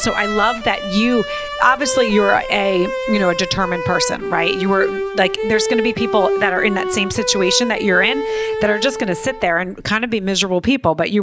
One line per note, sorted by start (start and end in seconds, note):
0.00 0.59 E5
0.60 1.78 D5
1.81 2.10 C5
2.10 2.39 B4
2.40 3.58 C5
3.59 4.19 B4
4.19 5.36 G4
5.36 5.95 A4
5.96 6.55 G4
6.55 7.14 F#4
7.14 7.73 B4
7.73 9.51 A4